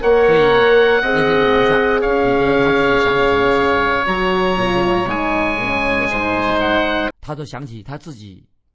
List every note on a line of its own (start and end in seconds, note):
0.00 1.01 A#3
0.00 1.02 A#4
0.00 1.01 C#5
0.00 2.01 F#5
1.01 2.03 C4
1.01 4.06 G#4
1.01 2.00 D#5
2.00 3.04 C#4
2.00 6.07 C#5
2.00 4.05 F5
3.04 4.06 C#3
4.06 5.06 F#3
4.06 4.57 F#4
4.06 5.09 A#5
4.58 5.06 F4
5.06 7.10 G#3
5.06 5.57 D#4
5.06 6.60 G#5
5.61 6.11 C#4
6.10 7.11 D#4
6.10 7.11 C5
6.60 7.11 F#5